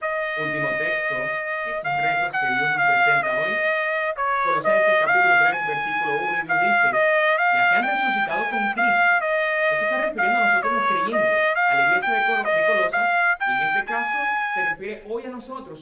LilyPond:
\new Staff \with { instrumentName = "trumpet" } { \time 4/4 \tempo 4 = 130 dis''1 | f''4 fis''4 f''4 dis''4~ | dis''4 cis''4 dis''4 f''4 | gis''2 f''4 dis''4 |
f''4 g''4 gis''8 g''8 f''4 | dis''2 f''4 cis''4 | dis''4 f''4 g''4 dis''4 | f''4 g''4 gis''2 | }